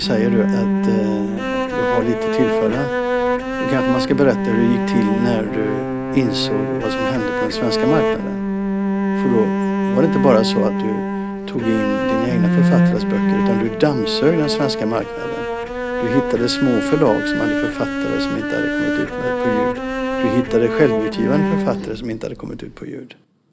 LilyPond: \new Staff \with { instrumentName = "cello" } { \time 4/4 \tempo 4 = 88 g2 c'8 b8 a4 | b4 c'4 g2 | c2 c'8 b8 a4 | g1~ |
g4 c'4 f4 g4 | a2 ais4 b4 | cis'4 d'4 cis'4 d'4 | b4 c'4 a4 g4 | }